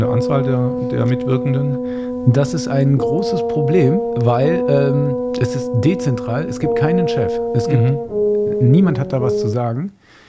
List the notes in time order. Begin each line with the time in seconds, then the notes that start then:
0.00 B3
2.98 A#3
4.41 B3
6.62 A#3
8.09 G#3
8.83 F#3
9.18 G#3